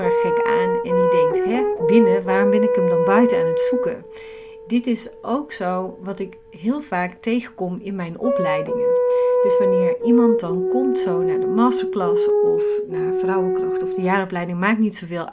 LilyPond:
\new Staff \with { instrumentName = "horn" } { \time 4/4 \tempo 4 = 135 ais'2 b'4 fis'8 gis'8 | ais'4 b'2.~ | b'4 a'2.~ | a'1~ |
a'2~ a'8 cis''4 b'8~ | b'2~ b'8 ais'4 fis'8~ | fis'2. gis'4~ | gis'4 fis'2. | }